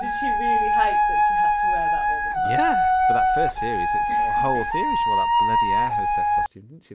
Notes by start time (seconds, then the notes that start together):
0.00 G#5
2.33 F#5
3.55 G#5
4.71 A#5
5.89 G#5